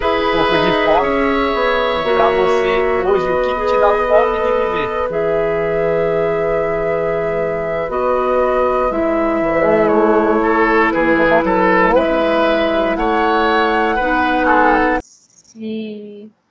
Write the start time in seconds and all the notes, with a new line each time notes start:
0.00 E4 G#4 B4 E5
0.51 D#4
1.01 C#4 C#5
1.54 B3
2.03 A#3 F#4
3.05 B3 B4 D#5
3.56 G#4
4.07 A4
5.09 E3 G#4 E5
7.89 B3 F#4 D#5
8.90 G#3 E4 E5
9.41 E3
9.87 A3 C#5
10.42 A4
10.91 E3 G#4 B4
11.43 F#3 A4
11.94 G#3 B4 E5
12.96 A3 C#5 F#5
13.95 B3 D#4 B4
14.47 A4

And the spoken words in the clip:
um pouco de fome. E para você hoje, o que, que te dá fome de viver? Uh, o que, que me dá fome de viver? Ah, se